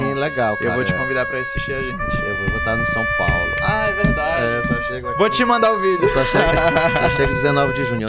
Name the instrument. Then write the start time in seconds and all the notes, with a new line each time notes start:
trumpet
0.00 C#5
1.98 D5
5.03 C#5
6.01 B4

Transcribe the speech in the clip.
sim, legal, Eu vou cara, te convidar pra assistir a gente. Eu vou estar no São Paulo. Ah, é verdade. É, só chego aqui. Vou te mandar o vídeo. Eu só chego, só chego 19 de junho.